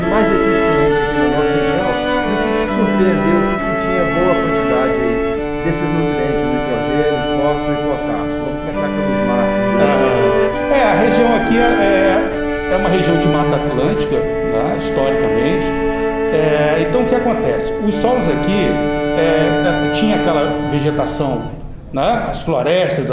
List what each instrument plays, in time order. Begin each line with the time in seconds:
0.00 cello C#4, viola E4, violin A4 E5
0.86 cello D4, viola D4, violin F#5
1.34 cello C#4
1.79 cello B3, violin B4
2.23 cello A3
2.67 cello G3, violin E5
3.57 cello A3, viola C#4, violin A4
5.36 cello D3, viola D4, violin F#5
8.72 cello G3, violin B4 D5
9.64 viola G4
10.08 cello A3
10.50 cello B3, viola D4, violin G5
11.40 cello C#4, viola E4, violin A4
12.30 viola D4, cello D4, violin F#5
13.19 cello D3
14.10 cello A3, viola C#4, violin E5
17.90 cello D3, viola D4, violin F#5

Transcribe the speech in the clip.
mais deficiente aqui na nossa região e o que te surpreendeu, assim, que tinha boa quantidade aí desses nutrientes, nitrogênio, fósforo e potássio? Vamos começar pelos macros. aí. Ah, é, a região aqui é, é uma região de Mata Atlântica, né, historicamente. É, então, o que acontece? Os solos aqui é, é, tinha aquela vegetação, né, as florestas,